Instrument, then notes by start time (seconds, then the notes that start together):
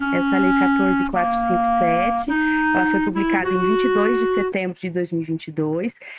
clarinet
0.00 C#4
1.12 A#3
2.26 D#4
3.12 E4
3.42 F#4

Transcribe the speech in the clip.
Essa lei 14457, ela foi publicada em 22 de setembro de 2022.